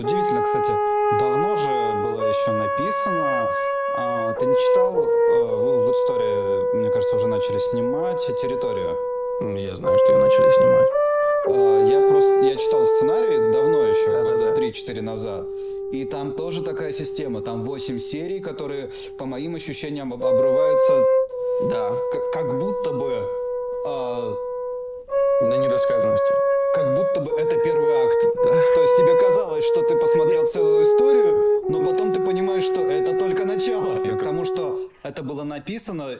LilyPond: \new Staff \with { instrumentName = "horn" } { \time 4/4 \tempo 4 = 55 gis'2 cis''2 | b'8 ais'8 b'2.~ | b'4 c''4 d''8 g'4 a'8~ | a'4. g'2~ g'8~ |
g'2~ g'8 c''4 b'8~ | b'2. cis''4~ | cis''4 ais'4 b'4 ais'4 | gis'4 fis'2. | }